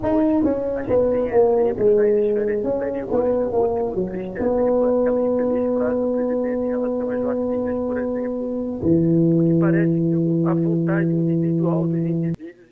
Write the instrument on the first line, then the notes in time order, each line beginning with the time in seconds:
tuba
0.02 D#4
0.44 C#4
0.89 B3
1.31 A#3
1.78 G#3
2.63 C#4
3.11 B3
3.51 A#3
3.94 F#3
4.39 B3
8.82 E3